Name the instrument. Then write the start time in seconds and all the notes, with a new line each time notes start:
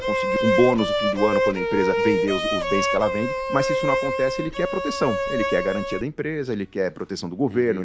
violin
0.00 C5
0.77 D5
1.16 C5
1.54 A#4
2.27 D#5
2.61 C#5
2.99 C5
4.53 C#5